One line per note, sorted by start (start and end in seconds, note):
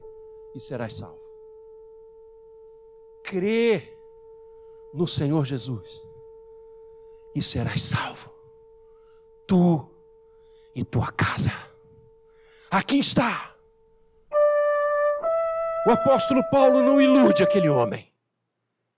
0.00 14.31 A4
14.31 15.21 D5
15.22 16.57 E5
16.58 17.93 D5